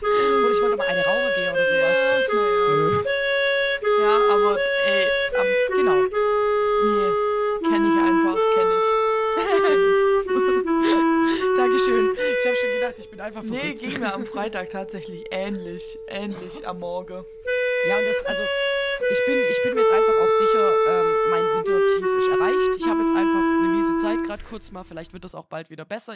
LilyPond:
\new Staff \with { instrumentName = "clarinet" } { \time 4/4 \tempo 4 = 79 gis'4 cis''4 c''4 gis'4 | cis''4 gis'4 cis''4 b'8 fis'8 | gis'2 e'4 a'4~ | a'8 g'4 fis'8 e'4 fis'4 |
b'4 a'2.~ | a'2. b'4 | cis''4 b'4 a'2~ | a'8 g'8 fis'4 e'2 | }